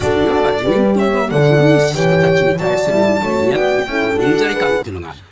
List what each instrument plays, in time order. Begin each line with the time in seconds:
0.00 double bass D4, horn F#4 A4, violin D5
0.62 double bass G3, horn G4 B4
0.97 horn C#5, violin E5
1.29 double bass D3, horn A4 D5, violin F#5
1.93 double bass E3, horn G4 C#5, violin G5
2.58 double bass F#3, horn F#4 D5, violin A5
2.89 double bass G3, horn E4
3.22 double bass A3, horn F#4 C#5
3.53 double bass B3, horn D5, violin G5
3.86 double bass C#4, horn E4 A4
4.15 double bass D4, horn F#4, violin F#5
4.52 horn G#4 B4